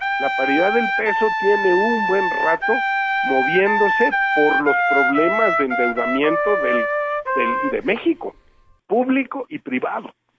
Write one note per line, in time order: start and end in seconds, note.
0.00 1.03 G5
1.04 2.59 A5
2.60 3.64 G5
3.64 4.11 A5
4.11 4.62 G5
4.65 5.13 F5
5.13 5.65 E5
5.69 5.95 F5
5.96 6.21 E5
6.23 7.25 D5
7.25 7.77 C5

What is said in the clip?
La paridad del peso tiene un buen rato moviéndose por los problemas de endeudamiento del, del, de México, público y privado.